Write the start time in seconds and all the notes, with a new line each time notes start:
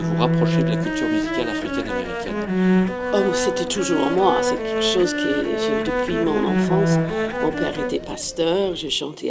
0.00 E3
0.83 D#4
1.25 E4
1.43 D#4
1.65 C#4
1.86 B3
2.05 A#3
2.28 G#3
2.47 F#3
2.88 B3
3.77 C#4
4.18 B3
4.57 A3
5.02 D4
5.44 A3
5.86 B3
6.10 A3
6.26 G#3
6.47 F#3
6.68 E3
7.09 A3
7.31 B3
7.52 D4
7.75 B3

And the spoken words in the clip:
vous rapprocher de la culture musicale africaine-américaine? Oh, c'était toujours moi, c'est quelque chose que depuis mon enfance, mon père était pasteur, je chantais